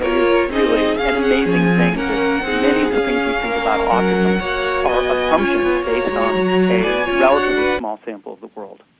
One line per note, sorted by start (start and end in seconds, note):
0.00 0.48 A#3
0.00 0.49 F4
0.00 0.49 A#4
0.00 0.51 C#5
0.48 0.97 C4
0.48 0.98 D#4
0.48 1.95 G#4
0.48 0.97 D#5
0.97 1.45 C#4
0.97 1.72 C#4
0.97 1.21 F5
1.21 1.46 F#5
1.45 1.94 F3
1.45 1.97 G#5
1.73 1.92 C4
1.92 2.42 A#3
1.92 2.41 C#4
1.92 2.44 A#4
1.92 2.91 F#5
2.42 2.90 C4
2.42 2.92 D#4
2.42 3.41 G#4
2.91 4.38 C#4
2.91 3.41 C#4
2.91 3.89 F5
3.41 3.91 A#3
3.41 4.39 A#4
3.90 4.40 F#3
3.90 4.84 F#5
4.39 4.89 A#3
4.39 5.37 F#4
4.39 4.87 C#5
4.84 5.37 B3
4.84 5.36 D#5
4.84 5.82 G#5
5.37 5.62 C#4
5.37 5.84 F4
5.37 6.81 C#5
5.62 5.82 B3
5.82 6.06 A#3
5.82 7.05 F#4
5.82 6.83 A#5
6.10 6.34 G#3
6.34 6.83 F#3
6.81 7.08 B3
6.81 7.04 D5
6.81 7.32 G#5
7.04 7.31 C#4
7.04 7.28 F4
7.04 7.53 C#5
7.28 7.79 D4
7.28 7.77 F#4
7.35 7.79 F#5
7.57 7.79 B4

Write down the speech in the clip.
I mean, it's really an amazing thing that many of the things we think about autism are assumptions based on a relatively small sample of the world.